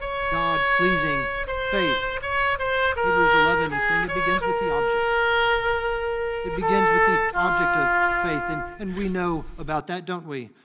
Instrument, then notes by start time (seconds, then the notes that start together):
oboe
0.00 C#5
1.47 C5
2.22 C#5
2.58 C5
2.95 A#4
3.70 G#4
4.08 C#5
4.40 A#4
6.61 A4
7.33 F4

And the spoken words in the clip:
God pleasing faith? Hebrews 11 is saying it begins with the object. It begins with the object of faith. And, and we know about that, don't we?